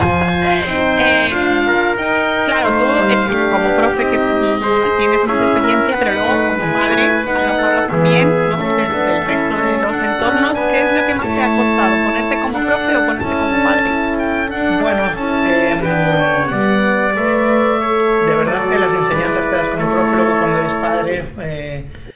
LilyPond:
<<
  \new Staff \with { instrumentName = "oboe" } { \time 4/4 \tempo 4 = 91 gis''4 g''4 f''4 g''4 | f''2 dis''2 | e''4 fis''4 gis''4 fis''4 | e''2. fis''4 |
gis''4 a''2 fis''4 | a''4. g''8 fis''8 g''8 a''4 | g''4 fis''4 e''2 | d''2 cis''2 | }
  \new Staff \with { instrumentName = "trumpet" } { \time 4/4 c''2~ c''8 ais'4. | c''4 g'2 c''4 | gis'8 ais'8 b'2~ b'8 a'8 | gis'4 a'2. |
b'4 cis''2 a'4~ | a'1 | b'8 cis''8 d''2 cis''4 | a'4 b'4 a'2 | }
  \new Staff \with { instrumentName = "horn" } { \time 4/4 f'4 dis'4 f'4 dis'4~ | dis'4 d'4 dis'4 gis'4 | e'4 dis'4 e'4 dis'4 | b4 cis'8 d'8 e'8 cis'8 d'4~ |
d'4 e'2 d'4 | e'8 d'8 e'4 d'4 e'4 | d'4 b4 b'4 a'4 | fis'4 e'2. | }
  \new Staff \with { instrumentName = "double bass" } { \time 4/4 f4 c'4 d'4 dis'4 | a8 g8 a8 b8 c'4 gis4 | cis'4 b8 a8 gis8 a8 b4 | e4 a8 b8 cis'8 a8 d'8 cis'8 |
b4 a2 d'4 | cis'2 d'4 cis'4 | b4 g4 a2 | fis4 gis4 a2 | }
>>